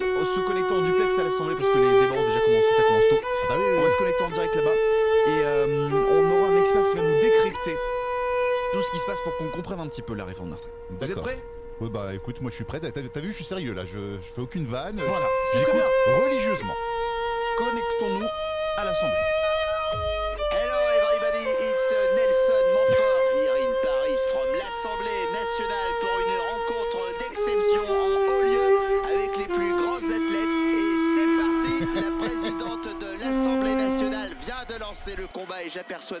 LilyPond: \new Staff \with { instrumentName = "violin" } { \time 4/4 \tempo 4 = 56 fis'4. g'8 a'4 b'4 | a'4. g'4 a'8 b'4~ | b'4 ais'2.~ | ais'2 c''4. ais'8~ |
ais'4 dis''2 d''4 | c''2. ais'4~ | ais'4. gis'8 g'4. f'8 | e'2. c'4 | }